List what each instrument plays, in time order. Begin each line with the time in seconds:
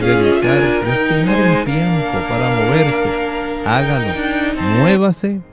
0.00 cello C#4, viola F4, violin G#4 F5
0.22 violin D#5
0.34 violin E5
0.41 cello D4, violin A#4 G#5
0.84 cello D#4, viola D#4, violin G5
1.25 cello G#3, violin C5 G#5
1.64 cello A#3, viola D4, violin A#4 F5
3.70 viola D#4, cello D#4, violin G5
4.15 cello D4
4.55 cello C4, violin C5 A5